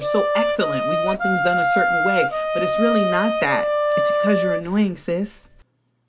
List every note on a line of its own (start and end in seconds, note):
0.00 0.58 D5
0.58 1.16 D#5
1.19 2.30 F5
2.30 3.46 D#5
3.47 4.62 D5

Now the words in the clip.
so excellent. We want things done a certain way, but it's really not that. It's because you're annoying, sis.